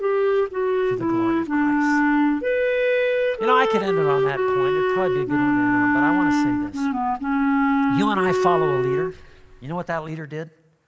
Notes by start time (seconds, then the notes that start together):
0.00 G4
0.51 F#4
0.97 E4
1.46 D4
2.41 B4
3.37 A4
3.84 G4
4.33 F#4
5.26 D4
6.73 C#4
6.92 B3
7.20 C#4
8.15 F#4